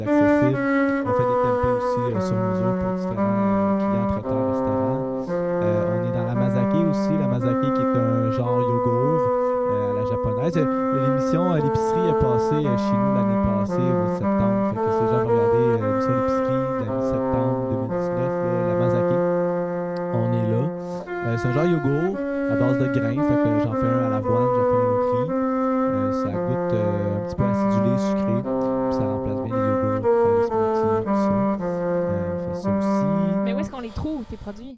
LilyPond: \new Staff \with { instrumentName = "bassoon" } { \time 4/4 \tempo 4 = 57 d'8 cis'8 b4 fis4 g4 | c4 f4 g4 c'4 | b2 c'4 a4 | g4 f8 g8 a8 ais8 c'4 |
c4 f2. | f'4 cis'4 d'8 c'8 b4 | c'4 f4 g4 c4 | c'8 ais8 a8 g8 f4 g4 | }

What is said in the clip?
accessible. On fait des tempeh aussi euh, sur mesure pour différents clients, traiteurs, restaurants. On est dans la mazake aussi, la mazake qui est un genre yogourt à la japonaise. L'émission l'épicerie est passée chez nous l'année passée, au mois de septembre. Fait que gens veulent regarder l'émission l'épicerie de la mi-septembre 2019, là, la mazake, on est là. Euh, c'est un genre yogourt à base de grains. Fait que j'en fais un à l'avoine, j'en fais un au riz. Euh, ça goûte euh, un petit peu acidulé, sucré. Puis ça remplace bien les yogourts là, pour faire les smoothies, tout ça. On fait ça aussi. Mais où est-ce qu'on les trouve, tes produits?